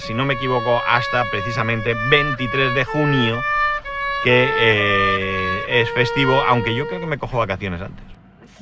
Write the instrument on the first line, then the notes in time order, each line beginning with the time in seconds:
oboe
0.00 C#5
1.89 D5
2.37 C#5
2.86 A4
3.32 D5
3.84 C#5
4.27 A4
4.76 D5
5.20 C#5
5.70 A#4